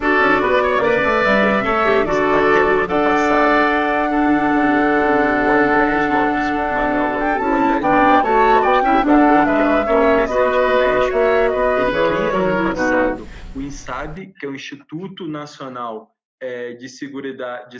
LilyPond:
<<
  \new Staff \with { instrumentName = "flute" } { \time 4/4 \tempo 4 = 146 d''2. e''4~ | e''4 d''2 fis''4~ | fis''1~ | fis''1~ |
fis''4. g''8 a''4 g''4 | a''4 g''4 fis''4 e''4~ | e''4 dis''2 e''4 | dis''4 cis''2 b'4 | }
  \new Staff \with { instrumentName = "oboe" } { \time 4/4 a'4 b'8 cis''8 d''2 | cis''4 a'2 d''4~ | d''2 a'2~ | a'1~ |
a'2. d''4 | cis''4 d''8 e''8 a'4 b'4 | cis''4 b'2 cis''4 | b'2 ais'4 fis'4 | }
  \new Staff \with { instrumentName = "clarinet" } { \time 4/4 fis'2 b'2 | a'8 g'8 fis'2 a'4~ | a'2 d'2~ | d'1~ |
d'2 e'4 d'4 | fis'4. e'8 d'2 | cis'4 fis'2.~ | fis'4 gis'4 fis'8 e'8 dis'4 | }
  \new Staff \with { instrumentName = "bassoon" } { \time 4/4 d'8 cis'8 b4 ais8 a8 g4 | a4 d2 d'4~ | d'2. d4~ | d1 |
d'2 cis'4 b4 | a4 b8 cis'8 d'4 gis4 | ais4 b2 ais4 | b4 e4 fis4 b,4 | }
>>